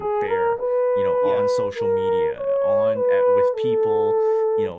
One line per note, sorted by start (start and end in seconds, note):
0.00 0.28 G#4
0.28 0.57 A#4
0.59 1.75 B4
1.75 2.34 A#4
2.36 2.95 C#5
2.95 3.53 B4
3.53 4.71 A4